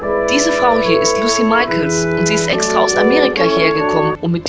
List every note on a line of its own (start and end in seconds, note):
0.00 0.84 G#3
0.00 2.50 E4
0.00 1.24 B4
0.00 0.83 D5
0.83 1.67 A3
0.83 1.66 C#5
1.24 1.65 A4
1.66 2.50 E3
1.66 2.50 G#4
1.66 2.51 B4
2.50 2.91 F#3
2.50 2.91 A3
2.50 3.35 F#4
2.50 3.35 D5
2.91 3.33 G#3
2.91 3.32 B3
3.33 4.15 A3
3.33 3.75 C#4
3.33 3.76 E4
3.33 4.15 C#5
3.77 4.15 D4
3.77 4.15 F#4